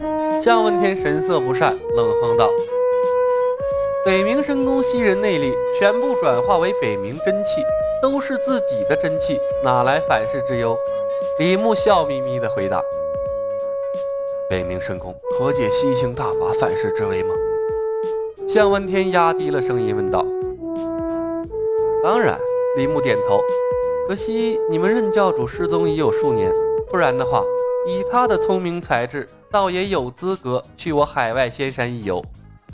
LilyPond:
\new Staff \with { instrumentName = "horn" } { \time 4/4 \tempo 4 = 67 dis'8 f'8 fis'4 ais'4 b'4 | cis''4 b'2. | dis''4 cis''2.~ | cis''1~ |
cis''4 b'4 a'2~ | a'8 g'8 fis'2 e'4 | a'4 b'2 a'4~ | a'8 gis'8 a'4 b'4. a'8 | }